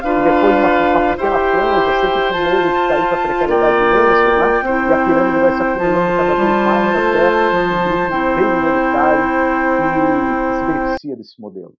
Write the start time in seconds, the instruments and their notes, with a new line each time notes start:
0.00 bassoon D4, clarinet F4, oboe B4, flute F5
1.16 bassoon E4, clarinet G4, oboe C5, flute G5
2.32 clarinet F4, bassoon F4, flute A5
3.46 bassoon A#3, oboe D5, flute G5
4.61 bassoon C4, oboe C5
4.68 clarinet E4
5.76 bassoon F3, clarinet F4, flute A5
6.37 bassoon G3
6.94 bassoon A3
7.51 bassoon F3
8.10 bassoon C4, clarinet E4, flute G5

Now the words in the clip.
e depois uma, uma pequena franja, sempre com medo de cair para precariedade imensa, né? E a pirâmide vai se afunilando cada vez mais até um grupo bem minoritário que, que se beneficia desse modelo.